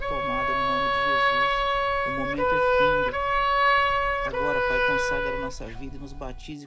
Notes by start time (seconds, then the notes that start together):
0.00 C#5
2.38 B4
3.11 C#5
4.32 B4